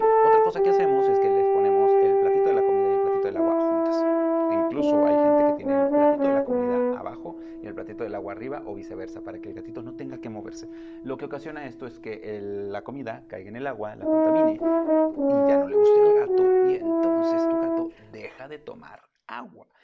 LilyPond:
\new Staff \with { instrumentName = "horn" } { \time 4/4 \tempo 4 = 107 a'4 g'2.~ | g'2 e'2~ | e'8 d'4. cis'8 d'8 cis'8 b8~ | b8 e'2.~ e'8~ |
e'1~ | e'1~ | e'4 dis'4 e'8 dis'8 cis'4 | gis'4 fis'4 e'2 | }